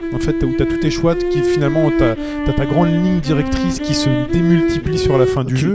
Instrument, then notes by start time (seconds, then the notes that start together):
viola
0.00 E4
1.11 F4
1.63 E4
2.15 D4
3.24 C4
3.78 D4
4.28 E4
4.85 F#4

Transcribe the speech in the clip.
En fait, où tu as tous tes choix qui finalement, tu as, ta grande ligne directrice qui se démultiplie sur la fin du tu, jeu.